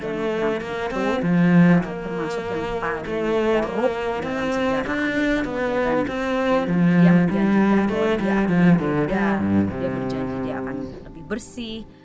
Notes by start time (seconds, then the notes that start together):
0.00 A3
0.61 A#3
0.90 C4
1.22 F3
1.83 A#3
3.06 A3
3.63 A#3
4.23 C4
4.86 D4
5.44 B3
6.07 C4
6.67 F3
7.30 G3
7.89 A3
8.20 G3
8.48 F3
8.79 D3
9.10 G3
9.38 G2
9.70 C3